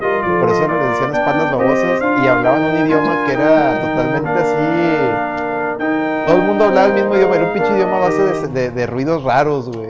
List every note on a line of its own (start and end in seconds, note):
0.00 0.22 G3
0.00 1.11 F4
0.00 0.24 A#4
0.00 0.22 D#5
0.22 0.67 F3
0.22 0.68 A4
0.22 0.44 D5
0.49 0.67 D#5
0.67 1.11 A#3
0.67 1.10 A#4
0.67 1.12 D5
1.10 1.55 B3
1.10 1.56 D4
1.10 1.53 D5
1.10 1.56 G5
1.53 2.00 C4
1.53 2.02 G4
1.53 2.20 C5
1.53 2.00 D#5
2.00 2.43 D4
2.00 2.45 F4
2.00 2.44 F5
2.25 6.65 A#4
2.43 2.88 D#4
2.43 2.89 D#4
2.43 2.88 G5
2.89 3.32 D4
2.89 3.33 F4
2.89 3.33 G#5
3.32 3.77 D#4
3.32 4.23 D#4
3.32 4.22 G5
3.78 4.23 D#3
4.23 5.78 A#3
4.23 5.79 D4
4.23 5.78 F5
5.78 6.23 D#4
5.78 7.57 D#4
5.78 7.11 G5
6.24 6.68 D4
6.65 6.90 C4
6.65 7.54 C5
6.90 7.13 A#3
7.11 7.57 G#3
7.11 7.78 F5
7.56 8.01 A#3
7.56 8.02 D4
7.56 8.45 A#4
7.78 8.45 D#5
8.01 8.46 D#3
8.01 8.49 G4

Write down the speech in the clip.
Por eso les decían espaldas babosas y hablaban un idioma que era totalmente así. Todo el mundo hablaba el mismo idioma, era un pinche idioma a base de, de, ruidos raros, güey.